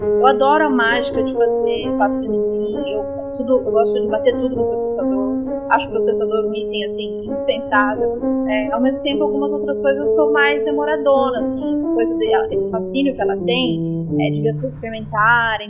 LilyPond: \new Staff \with { instrumentName = "tuba" } { \time 4/4 \tempo 4 = 132 gis2 cis'8 c'8 ais4 | c'4 gis4 cis'2 | gis4 cis'8 c'8 ais4 c'4 | cis'4 gis2. |
cis'4 c'8 ais8 c'4 cis'4 | gis2 a2~ | a8 b8 c'8 d'8 e'4 a8 g8 | fis4 g8 f8 e4 d4 | }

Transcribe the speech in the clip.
Eu adoro a mágica de fazer pasta de amendoim, eu, tudo, eu gosto de bater tudo no processador, acho o processador um item, assim, indispensável. É, ao mesmo tempo, algumas outras coisas eu sou mais demoradona, assim, essa coisa, de, esse fascínio que ela tem é, de ver as coisas fermentarem,